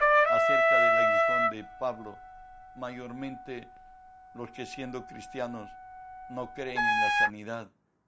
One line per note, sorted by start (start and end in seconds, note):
0.00 0.25 D5
0.25 1.54 E5
1.54 6.75 F#5
6.75 7.27 G#5